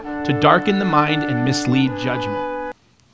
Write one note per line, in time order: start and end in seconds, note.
0.00 0.91 D3
0.00 2.72 D4
0.00 1.84 A4
0.00 1.84 F#5
0.91 1.82 D4
1.84 2.72 B3
1.84 2.72 B4
1.84 2.72 G#5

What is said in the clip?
to darken the mind and mislead judgment.